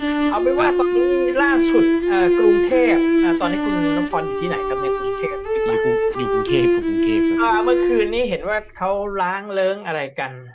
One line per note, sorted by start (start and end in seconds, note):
0.00 0.34 D4
0.34 1.37 F4
1.37 2.01 E4
2.01 2.69 F4
2.71 3.39 E4
3.41 4.09 D4
4.11 5.45 G4
5.45 6.13 A4
6.14 6.47 G4
6.47 6.81 F4
6.81 7.49 E4
7.49 8.17 F4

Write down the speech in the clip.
เอาเป็นว่าตอนนี้ล่าสุดกรุงเทพตอนนี้คุณนพรอยู่ที่ไหนครับในกรุงเทพหรือเปล่าอยู่อยู่กรุงเทพกับกรุงเทพครับเมื่อคืนนี้เห็นว่าเขาล้างเลิ้งอะไรกัน